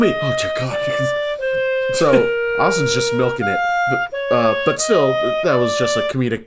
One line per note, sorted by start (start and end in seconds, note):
0.00 0.67 D#5
0.70 1.39 D5
1.39 2.06 C5
2.06 3.39 A#4
3.39 4.08 F5
4.12 4.78 C#5
4.78 5.46 D#5
5.48 6.12 D5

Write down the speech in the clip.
me. Oh dear god. So austin's just milking it. But uh but still that was just a comedic